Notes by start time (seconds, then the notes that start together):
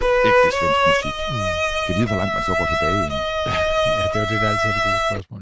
0.00 B4
0.51 C#5
1.02 D#5
2.06 E5
3.09 D#5
4.12 E5